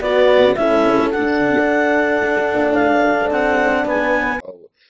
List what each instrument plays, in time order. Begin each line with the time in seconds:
0.00 cello B3, horn F#4 B4, clarinet D5
0.55 cello C#4, horn E4 A4, clarinet E5
1.11 horn D4, cello D4, clarinet F#5
2.74 clarinet F5
3.30 cello C4, clarinet F#5
3.85 cello B3, horn B4, clarinet G#5